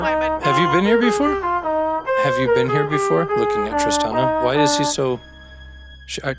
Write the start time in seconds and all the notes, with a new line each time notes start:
0.00 D#4
0.43 F4
0.84 A#4
1.02 G#4
1.23 G4
1.42 F4
1.62 D#4
2.06 C5
2.46 A#4
2.68 G#4
2.90 G4
3.28 G#4
3.69 D4
4.12 D#4
4.54 D4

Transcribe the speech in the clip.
Oh, I'm a Have you been here before? Have you been here before? Looking at Tristana. Why is he so. Uh,